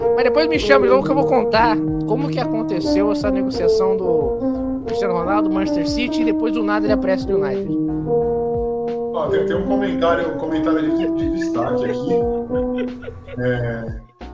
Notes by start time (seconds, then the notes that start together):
0.00 A#3
0.61 G#3
0.79 G3
1.00 D#3
1.19 A#3
1.59 D#3
2.41 D#4
2.84 D4
3.23 C4
3.53 A#3
3.60 A3
4.03 A#3
4.40 C4
4.85 A#3
5.24 D#4
5.65 D4
6.07 D#4
6.85 C4
7.27 G3
7.65 D#3
8.06 A#3
9.27 G3
9.65 C4
10.08 C#4
10.47 D#4
10.86 E4
11.67 B3
12.06 A#3
12.49 B3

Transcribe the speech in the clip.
Mas depois me chama de novo que eu vou contar como que aconteceu essa negociação do Cristiano Ronaldo, Manchester City, e depois do nada ele aparece no United. Ó, tem, tem um comentário, um comentário de, de destaque aqui. É,